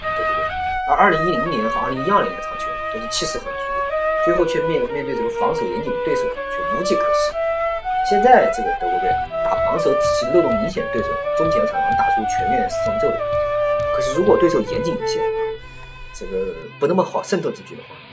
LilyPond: \new Staff \with { instrumentName = "flute" } { \time 4/4 \tempo 4 = 123 dis''4 fis''4 dis''4 cis''4 | dis''2. cis''4 | dis''4 b'4 ais'2 | b'4 cis''4 d''4 e''4 |
fis''4 e''8 fis''16 g''16 fis''4 e''4 | d''4 e''4 cis''4 d''4 | g''4 fis''4 e''4 d''4~ | d''4 c''4 b'8. a'4~ a'16 | }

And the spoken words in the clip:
德国队，而二零一零年和二零一二年的场球都是气势很足。最后却面面对这个防守严谨的对手，却无计可施。现在这个德国队啊，打防守体系漏洞明显对手，中前场能打出全面四重奏的。可是如果对手严谨一些，这个不那么好渗透进去的话